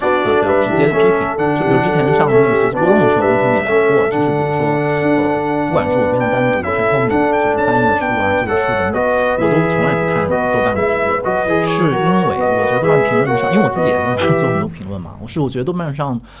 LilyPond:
<<
  \new Staff \with { instrumentName = "trumpet" } { \time 4/4 \tempo 4 = 131 d''4 e''2 fis''4~ | fis''4 e''4 d''4 e''4~ | e''4 fis''2.~ | fis''4. g''4 e''4 fis''8 |
g''8 a''4 g''4 fis''4 dis''8~ | dis''8 e''2 dis''4 e''8~ | e''8 dis''4 cis''4. dis''4 | e''4 fis''4 dis''4 e''4 | }
  \new Staff \with { instrumentName = "horn" } { \time 4/4 fis'4 b'8 g'8 a'4. g'8 | a'4. g'8 fis'4 b'4 | a'1~ | a'8 b'2 a'4.~ |
a'4. b'4 cis''4 b'8~ | b'1~ | b'2 ais'4 b'4~ | b'4 cis''4 b'2 | }
  \new Staff \with { instrumentName = "trombone" } { \time 4/4 d'2 cis'4 d'4~ | d'4 cis'4 d'2 | cis'4 d'2.~ | d'2~ d'8 e'4 d'8~ |
d'2~ d'8 a'4 fis'8~ | fis'8 gis'2 fis'4 e'8~ | e'8 fis'8 gis'4 fis'2 | gis'4 fis'2 g'4 | }
  \new Staff \with { instrumentName = "tuba" } { \time 4/4 b8 a8 g8 e8 a4 d8 e8 | fis8 g8 a4 b8 a8 g4 | a4 d2 d'4~ | d'8 b2 cis'4 d'8~ |
d'8 cis'4 b4 a4 b8~ | b8 e2 b4 gis8~ | gis8 fis8 e4 fis4 b8 ais8 | gis4 ais4 b4 e4 | }
>>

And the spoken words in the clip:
呃比较直接的批评。就比如之前上那个随机波动的时候，跟他们也聊过，就是比如说呃，不管是我编的单独，还是后面就是翻译的书啊、做的书等等，我都从来不看豆瓣的评论，是因为我觉得豆瓣评论上，因为我自己也在豆瓣做很多评论嘛，我是我觉得豆瓣上